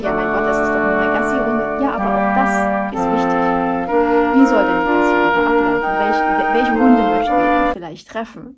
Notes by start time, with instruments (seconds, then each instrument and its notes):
0.00 bassoon D3, clarinet A3, oboe F#4, flute D5
1.95 bassoon G3, clarinet A#3, oboe G4
2.91 bassoon F3, clarinet C4, oboe A4, flute F5
3.87 bassoon A#3, clarinet D4, oboe A#4
4.35 bassoon C4, clarinet D#4
4.84 bassoon D4, clarinet F4
5.32 bassoon A#3, clarinet D4
5.80 bassoon D#4, clarinet D#4, flute G5
6.74 bassoon A3, oboe C5, flute F5
7.25 bassoon B3, clarinet D4, oboe D5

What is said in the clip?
Ja, mein Gott, das ist doch nur eine Gassi-Runde. Ja, aber auch das ist wichtig. Wie soll denn die Gassi-Runde ablaufen? Welch, welche Hunde möchten wir denn vielleicht treffen?